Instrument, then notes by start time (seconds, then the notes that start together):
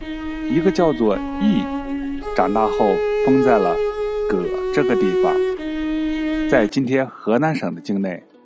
viola
0.01 D#4
1.11 C#4
2.22 G#4
4.44 F#4
5.58 D#4